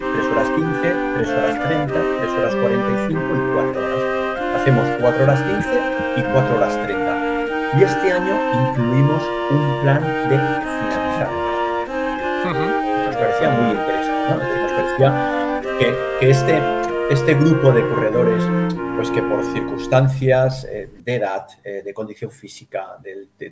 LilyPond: <<
  \new Staff \with { instrumentName = "flute" } { \time 4/4 \tempo 4 = 96 c''4 g''4 f''4 dis''4 | d''4 c''4 dis''4 f''4 | g''2 f''2 | g''4 a''4 ais''2 |
g''4 gis''4 ais''4 gis''4 | g''4 f''4 g''4 gis''4 | g''8 f''16 g''16 dis''4 f''4 dis''8 cis''8 | c''2 ais'2 | }
  \new Staff \with { instrumentName = "clarinet" } { \time 4/4 g'2 c''8 d''8 g'8 c''8~ | c''8 b'8 g'4 c''4. ais'8~ | ais'4 c''2 ais'4~ | ais'4 c''4 d''2 |
ais'4 dis''4 d''4 c''4 | ais'8 c''8 d''4 dis''8 d''8 c''4 | d''4 c''2 ais'4~ | ais'4 a'4 f'2 | }
  \new Staff \with { instrumentName = "clarinet" } { \time 4/4 dis'4 d'2 dis'8 f'8 | g'4 dis'4 g'4 f'4 | dis'2. d'4 | dis'2 f'2 |
dis'2 f'4 dis'8 f'8 | g'8 gis'8 ais'2 f'4 | d'4 g'4 f'2 | fis'4 f'8 dis'8 cis'2 | }
  \new Staff \with { instrumentName = "cello" } { \time 4/4 c'4 b4 a8 b8 c'4 | g4 c4 c'4 d'4 | dis'8 d'8 c'8 ais8 gis4 ais4 | dis'8 d'8 c'4 ais2 |
dis'8 d'8 c'4 ais4 c'8 d'8 | dis'4 ais8 gis8 dis'4 f'8 c'16 f'16 | b4 c'8 ais8 a4 ais4 | dis4 f4 ais,2 | }
>>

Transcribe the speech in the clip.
3 horas 15, 3 horas 30, 3 horas 45 y 4 horas. Hacemos 4 horas 15 y 4 horas 30. Y este año incluimos un plan de finalizar el maratón. Nos parecía muy interesante, ¿no? Es decir, nos parecía que, este, este grupo de corredores, pues que por circunstancias eh, de edad, eh, de condición física, del,